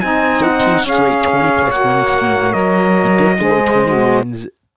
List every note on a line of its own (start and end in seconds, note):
0.00 0.83 C4
0.00 0.86 D#4
0.00 0.83 D#5
0.00 0.42 G#5
0.42 0.84 F#5
0.83 1.67 C#4
0.83 1.71 G#4
0.83 3.36 C#5
0.83 1.71 F5
1.69 2.53 A#3
1.69 2.51 F#4
1.69 2.52 F#5
2.51 3.38 F#3
2.51 3.35 A#4
2.51 4.21 D#5
3.39 4.23 G#3
3.39 3.82 G#4
3.39 4.23 C5
3.85 4.23 F#4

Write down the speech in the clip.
13 straight 20 plus win seasons. He dipped below 20 wins